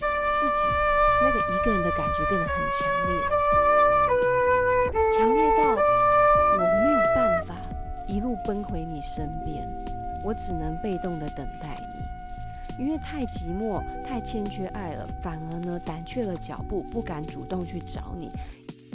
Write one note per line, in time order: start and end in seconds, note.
0.01 2.47 D5
2.47 3.29 C#5
3.30 4.08 D5
4.08 4.90 B4
4.93 5.75 A4
5.75 6.58 D5
6.58 7.40 E5
7.40 18.49 F#5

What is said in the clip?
自己那个一个人的感觉变得很强烈，强烈到我没有办法。”一路奔回你身边，我只能被动的等待你，因为太寂寞、太欠缺爱了，反而呢胆怯了脚步，不敢主动去找你，